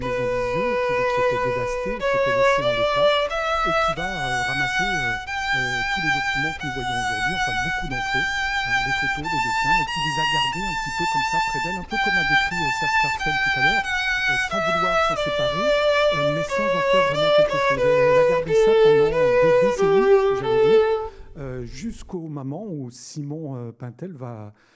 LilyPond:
\new Staff \with { instrumentName = "violin" } { \time 4/4 \tempo 4 = 91 b'2. cis''4 | d''4 e''4 fis''2 | g''2 fis''2 | g''2 a''4 ais''4 |
a''2 g''4 a''4 | g''4 fis''4 e''4 d''4~ | d''4 cis''4 d''8 cis''8 b'4 | a'4 b'4 g'4 a'4 | }